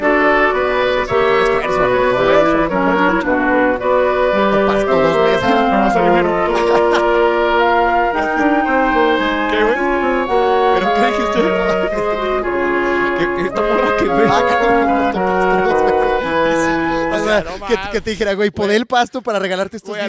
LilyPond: <<
  \new Staff \with { instrumentName = "flute" } { \time 4/4 \tempo 4 = 111 d''2 e''4 d''8 cis''8 | d''4 cis''4 b'4 d''4~ | d''4 e''4 f''4. dis''8 | d''2 f''4 g''4~ |
g''4 gis''2 fis''4 | f''8 dis''2~ dis''8 cis''4~ | cis''4 dis''4 f''2 | fis''2 gis''2 | }
  \new Staff \with { instrumentName = "oboe" } { \time 4/4 a'4 b'4 cis''4 b'4~ | b'4 ais'4 fis'4 b'4~ | b'4 c''2 ais'8 a'8 | ais'1 |
c''2 cis''2~ | cis''2 c''4 gis'4~ | gis'4 c''4 cis''4. b'8 | ais'4 b'2. | }
  \new Staff \with { instrumentName = "clarinet" } { \time 4/4 fis'2 g'4 fis'4 | g'8 e'8 cis'8 d'16 e'16 d'4 fis'4 | g'2 c'4 f'4~ | f'2. dis'4~ |
dis'2 f'4 fis'4 | gis'4 ais'4 gis'8 fis'8 f'4~ | f'4 gis'2 cis'4 | fis'2 e'2 | }
  \new Staff \with { instrumentName = "bassoon" } { \time 4/4 d'4 b4 ais4 b4 | e4 fis4 b,4 b4 | g4 c'8 ais8 a8 g8 f4 | ais2. dis'8 d'8 |
c'8 ais8 gis4 cis'8 c'8 ais4 | gis4 fis4 gis4 cis4~ | cis4 gis4 cis'8 b8 ais8 gis8 | fis4 dis4 e2 | }
>>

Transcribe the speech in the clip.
esa persona porque Claro, pues, güey, es porque fue un esfuerzo a lo un mejor. esfuerzo. A lo mejor esta chava, güey. Cortó pasto dos meses. Me va a salir un erupto, güey. Perdón. ¿Qué, güey? ¿Pero qué dijiste? No, este, ¿qué te voy a? Algo te no me acuerdo. que esta morra que, güey. Ah, que a lo mejor cortó pasto dos meses. Y sí, O, sea, que, que te dijera, güey, podé el pasto para regalarte estos Güey, a